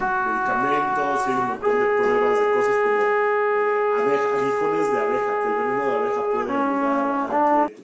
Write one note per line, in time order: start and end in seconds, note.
0.00 1.59 F#4
1.62 6.47 G#4
6.47 7.28 C#4
7.31 7.68 D4